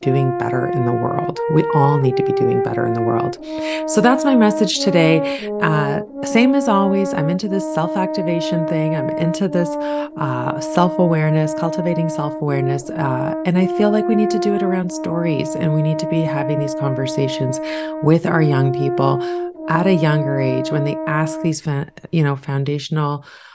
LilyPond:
\new Staff \with { instrumentName = "horn" } { \time 4/4 \tempo 4 = 89 f'2 ais'4 g'4 | f'4 dis'2 cis'4 | gis4 cis'2 dis'4~ | dis'2 d'4 dis'4~ |
dis'2~ dis'8 f'8 dis'4 | f'2 dis'2~ | dis'2. f'4~ | f'4 dis'2. | }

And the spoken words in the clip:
doing better in the world. We all need to be doing better in the world. So that's my message today. Uh, same as always, I'm into this self activation thing. I'm into this uh, self awareness, cultivating self awareness. Uh, and I feel like we need to do it around stories and we need to be having these conversations with our young people at a younger age when they ask these, you know, foundational